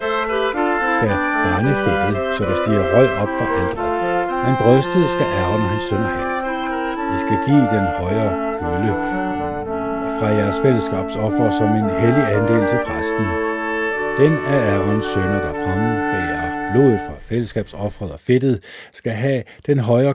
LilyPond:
<<
  \new Staff \with { instrumentName = "flute" } { \time 4/4 \tempo 4 = 112 e''4 f''4 g''4. f''8 | e''8 d''8 e''4 c''4 f''4 | g''4 a''2 g''4~ | g''4 a''4 f''4 e''4 |
fis''2 e''2~ | e''4 fis''4 e''4 d''4 | cis''2 d''2~ | d''4 fis''2. | }
  \new Staff \with { instrumentName = "oboe" } { \time 4/4 c''8 b'8 a'4 d''4 b'4 | c''8 b'8 c''4 g'4 a'4 | c''2.~ c''8 d''8 | c''8 ais'8 a'2.~ |
a'1~ | a'2~ a'8 g'8 f'8 g'8 | a'1 | fis'4 a'2. | }
  \new Staff \with { instrumentName = "clarinet" } { \time 4/4 a'8 g'8 f'8 e'8 d'4 g'4~ | g'8 f'8 g'4 e'4 f'4~ | f'8 e'8 f'2. | e'2 d'4 cis'4 |
d'2 cis'2~ | cis'4 d'4 cis'4 d'4 | e'2 fis'2~ | fis'4 d'2. | }
  \new Staff \with { instrumentName = "bassoon" } { \time 4/4 a4 d'8 c'8 b8 a8 g4 | c'2~ c'8 ais8 a8 f8 | c'4 f2 c'4~ | c'4 cis'4 d'4 a4 |
d8 e8 fis8 d8 a2~ | a4 d'4 a4 ais4 | a2 d2~ | d1 | }
>>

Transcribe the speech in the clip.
skal brænde fedtet, så der stiger røg op fra aldret, men brystet skal Aaron og hans sønner have. I skal give den højre køle mm, fra jeres fællesskabsoffer som en hellig andel til præsten– den af Aarons sønner, der frembærer blodet fra fællesskabsoffret og fedtet, skal have den højere